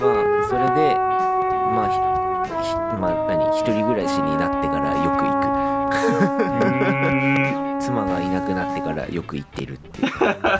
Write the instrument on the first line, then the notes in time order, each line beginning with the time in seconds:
trombone
0.00 G#4
0.50 F#4
2.49 E4
3.00 D#4
3.99 C#4